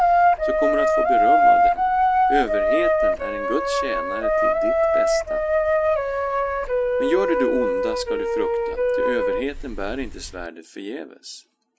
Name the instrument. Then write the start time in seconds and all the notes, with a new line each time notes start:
flute
0.00 F5
0.37 D#5
1.04 F5
1.75 F#5
2.45 D#5
3.18 C#5
4.21 D#5
4.53 E5
5.26 D#5
5.96 C#5
6.67 B4
8.05 A#4
8.75 B4